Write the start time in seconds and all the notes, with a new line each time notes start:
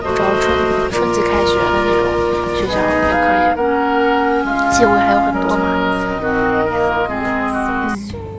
0.00 A3 F#4 C5 D#5
0.91 A#3 F4 A#4 D5
2.64 B3 D#4 G#4 D#5
3.11 F5
3.55 A#3 C#4 A#4 F#5
4.44 G#3 F4 F5
5.32 F#3 A#4 D#5
6.19 D#3 C4 F#4
6.64 A#3 A#4
7.08 G#3 C4 G#4
7.52 F#4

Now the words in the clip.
招春春季开学的那种学校也可以，机会还有很多嘛。嗯，